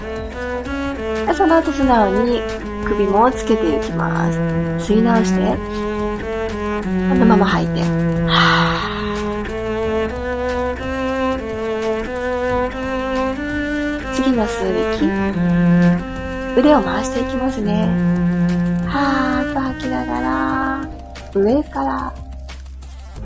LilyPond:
\new Staff \with { instrumentName = "cello" } { \time 4/4 \tempo 4 = 92 a8 b8 cis'8 a8 d'8 cis'8 b8 a8 | gis4 a4 e4. fis8~ | fis8 gis4 a8 gis8 fis4 e8~ | e4. gis4 a4 b8~ |
b8 c'4 a4 b4 c'8~ | c'8 d'4 c'8 ais8 a8 g8 f8~ | f8 c'2~ c'8 f4~ | f4 d'4 dis'2 | }